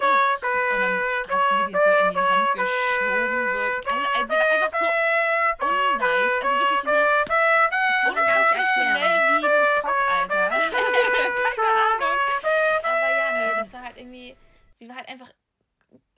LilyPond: \new Staff \with { instrumentName = "trumpet" } { \time 4/4 \tempo 4 = 140 cis''4 b'2 cis''4 | d''4 cis''4 b'2~ | b'4 cis''4 dis''4 e''4~ | e''4 cis''4 b'4 cis''4 |
d''4 e''4 fis''4 e''4 | fis''4 e''4 d''4 cis''4 | d''8 e''8 b'2 a'4 | cis''4 dis''4 e''2 | }